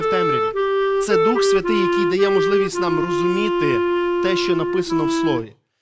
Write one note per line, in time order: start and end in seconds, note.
0.00 0.53 A4
0.53 1.07 G4
1.07 1.34 A4
1.34 1.61 G4
1.62 2.15 F4
2.15 2.69 G4
2.72 4.86 F4
4.86 5.40 E4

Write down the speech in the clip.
в темряві. Це Дух Святий, який дає можливість нам розуміти те, що написано в Слові.